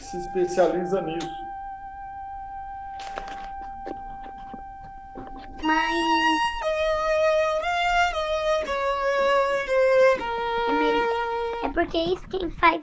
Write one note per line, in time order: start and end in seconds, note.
0.00 5.59 G5
5.62 6.61 A#5
6.61 7.62 D#5
7.62 8.13 F5
8.13 8.63 D#5
8.66 9.67 C#5
9.67 10.17 C5
10.19 11.71 A#4